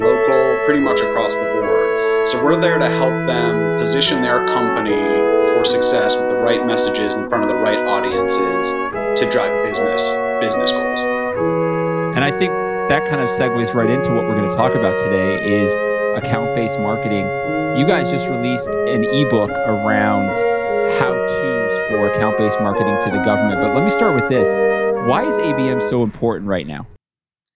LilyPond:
<<
  \new Staff \with { instrumentName = "trumpet" } { \time 4/4 \tempo 4 = 74 e''2 cis''4 b'4~ | b'4 a'4 gis'4 fis'4~ | fis'4 b'4 cis''4 e''4~ | e''4 dis''4 cis''2~ |
cis''2 dis''2 | f''2. dis''4 | f''2 dis''2 | gis''8 fis''8 f''4 dis''8. cis''16 b'4 | }
  \new Staff \with { instrumentName = "horn" } { \time 4/4 cis''4 b'4. a'4. | gis'4 fis'4 e'4 dis'4~ | dis'4 fis'2 b'4 | cis''4. b'4. ais'4~ |
ais'4 cis''2 c''4 | cis''2.~ cis''8 c''8 | cis''2. c''4 | cis''8 dis''8 gis'4 ais'4 gis'4 | }
  \new Staff \with { instrumentName = "trombone" } { \time 4/4 a'4 e'2.~ | e'4. dis'16 cis'16 b2~ | b4 dis'4 cis'4 gis'4 | fis'2 gis'4 fis'4~ |
fis'4 gis'4 ais'4 gis'4~ | gis'1~ | gis'4 ais'2 gis'8 fis'8 | f'8 dis'8 cis'4 ais4 dis'4 | }
  \new Staff \with { instrumentName = "tuba" } { \time 4/4 a4 gis4 a4 e4~ | e4 fis4 gis8 a8 b4~ | b2 ais4 gis4 | ais4 b4 e4 fis4~ |
fis4 f4 fis4 gis4 | cis4. dis8 f8 fis8 gis4 | cis'8 c'8 ais8 gis8 fis4 gis4 | ais8 c'8 cis'4 g4 gis4 | }
>>